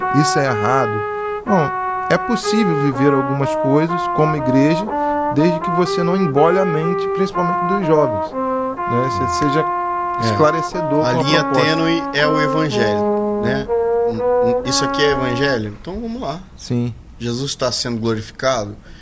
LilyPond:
\new Staff \with { instrumentName = "trombone" } { \time 4/4 \tempo 4 = 123 fis'4 gis'2 fis'4~ | fis'4 gis'4 cis'4 dis'4 | f'4 dis'4 d'4 dis'8 f'8 | g'4 gis'4 g'4 f'4 |
dis'4 c'4 f'2~ | f'2 dis'4 cis'4~ | cis'4 c'4 gis2 | ais4 b4 cis'2 | }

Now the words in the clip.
isso é errado. Bom, é possível viver algumas coisas como igreja, desde que você não embole a mente, principalmente dos jovens. Né? Você seja É. esclarecedor A com a linha proposta. tênue é o evangelho, né? Isso aqui é evangelho? Então vamos lá. Sim, Jesus está sendo glorificado.